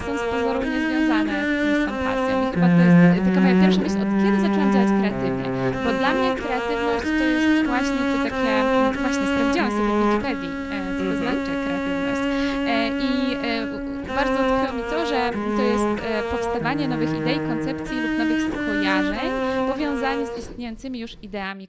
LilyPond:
\new Staff \with { instrumentName = "cello" } { \time 4/4 \tempo 4 = 94 ais4 dis'4 d'4 c'4 | f4 fis4 g2 | c4 c'4 ais4 dis'4 | cis'4 c'4 cis'4 gis4 |
cis'1~ | cis'2 c'4 ais4 | gis4 ais4 dis2 | dis'4 d'4 c'4 ais4 | }